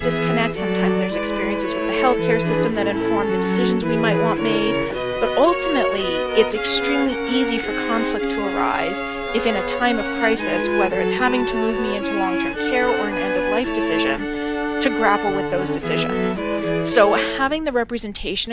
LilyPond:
<<
  \new Staff \with { instrumentName = "violin" } { \time 4/4 \tempo 4 = 110 e''4 d''2 cis''4 | b'4 a'2 b'4 | cis''4 dis''4 cis''4 dis''4 | f''4 fis''2 f''4~ |
f''2 fis''4 gis''4 | a''2 gis''4 fis''4 | gis''4 a''4 fis''2~ | fis''4 e''4 d''4 cis''4 | }
  \new Staff \with { instrumentName = "violin" } { \time 4/4 gis'4 a'4 b'4. a'8~ | a'8 gis'8 e'4 fis'4 gis'4 | ais'4 b'4 cis''4 b'8 ais'8 | gis'4 ais'4 gis'2 |
cis''2. b'4 | a'8 b'8 cis''2 a'4 | b'4 cis''4 a'2~ | a'4 gis'8 a'8 b'8 gis'8 a'4 | }
  \new Staff \with { instrumentName = "viola" } { \time 4/4 b4 fis'4 e'2~ | e'8 d'8 cis'2 e'4~ | e'4 fis'2. | cis'2 dis'4 cis'4 |
gis'2 cis'4 dis'8 f'8 | fis'2 e'4 d'4~ | d'4 e'4 d'2~ | d'8 cis'8 b4 e'2 | }
  \new Staff \with { instrumentName = "cello" } { \time 4/4 e4 fis4 gis4 a4 | e4 a,4 fis4 e4 | d8 cis8 b,8 b8 ais4 b4 | cis'8 b8 ais4 c'4 cis'4~ |
cis'4 b4 ais4 gis4 | fis8 gis8 a8 b8 cis'4 d'8 c'8 | b4 a4 d'2 | d4 e8 fis8 gis8 e8 a4 | }
>>